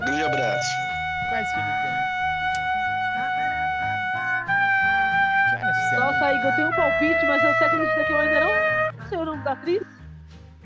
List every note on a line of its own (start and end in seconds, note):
0.00 4.44 F#5
4.46 5.58 G5
5.61 6.71 F#5
6.71 7.79 E5
7.79 8.90 D#5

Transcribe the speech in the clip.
Grande abraço. Quase que ligando. Que horas são? Nossa, Igor, eu tenho um palpite, mas você acredita que eu ainda não sei o nome da atriz?